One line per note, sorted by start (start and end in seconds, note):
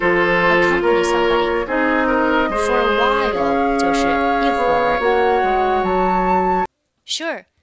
0.00 0.82 F3
0.00 1.66 F4
0.00 0.82 A4
0.00 0.84 C5
0.82 1.65 A#3
0.82 1.65 A#4
0.82 1.68 C#5
1.66 2.49 C4
1.66 2.50 D#4
1.66 2.07 G#4
1.66 3.34 D#5
2.07 2.48 A#4
2.49 3.32 G#3
2.49 4.99 G#4
2.49 3.34 C5
3.33 4.57 C#4
3.33 6.66 C#5
3.33 5.01 F5
4.57 4.98 B3
4.99 5.41 A#3
4.99 6.66 F#4
4.99 5.83 F#5
5.43 5.82 G#3
5.82 6.66 F#3
5.82 6.66 A5